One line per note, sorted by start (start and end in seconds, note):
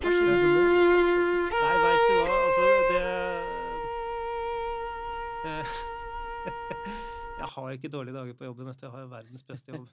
0.03 1.50 F4
1.50 2.25 A#4
2.27 3.01 C5
3.01 7.49 A#4